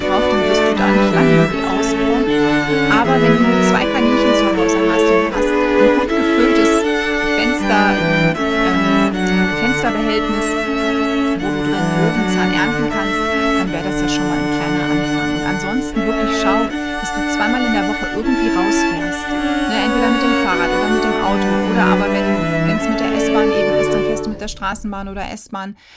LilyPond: <<
  \new Staff \with { instrumentName = "violin" } { \time 4/4 \tempo 4 = 79 d''4 e''2 fis''4 | e''4 d''4 cis''4 b'4 | e''4 fis''4 g''4 e''4 | fis''4 e''2 fis''4~ |
fis''4 e''4 fis''2~ | fis''4 e''4 fis''2 | a''4 fis''2.~ | fis''4 e''4. d''4. | }
  \new Staff \with { instrumentName = "violin" } { \time 4/4 fis'4 b'8 g'8 a'2 | gis'8 ais'8 b'4 a'4 gis'4 | a'2 b'4 a'4~ | a'1~ |
a'1~ | a'1~ | a'2 cis''4 fis'4 | b'2 a'2 | }
  \new Staff \with { instrumentName = "viola" } { \time 4/4 d'2 cis'4 d'8 cis'8 | b4 e'2 d'4 | e'4 d'2 cis'4 | d'2 cis'4 d'4~ |
d'4. cis'8 d'2~ | d'4 cis'4 d'2 | e'4 d'4 cis'4 d'4~ | d'2 cis'4 fis'4 | }
  \new Staff \with { instrumentName = "cello" } { \time 4/4 b8 a8 g8 e8 a4 d4 | e8 fis8 gis4 a4 b4 | cis'4 d'4 g8 e8 a8 g8 | fis8 d8 a2 d8 e8 |
fis8 d8 a4 d2~ | d4 a4 d'2 | cis'4 d'8 cis'8 b8 ais8 b8 a8 | g8 fis8 g8 e8 a4 d4 | }
>>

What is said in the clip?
drauf, dann wirst du da nicht lange mit auskommen. Aber wenn du nur zwei Kaninchen zu Hause hast und du hast ein gut gefülltes Fenster, ähm, ähm Fensterbehältnis, wo du drin Löwenzahn ernten kannst, dann wäre das ja schon mal ein kleiner Anfang. Und ansonsten wirklich schau, dass du zweimal in der Woche irgendwie rausfährst. Ne, entweder mit dem Fahrrad oder mit dem Auto. Oder aber wenn es mit der S-Bahn eben ist, dann fährst du mit der Straßenbahn oder S-Bahn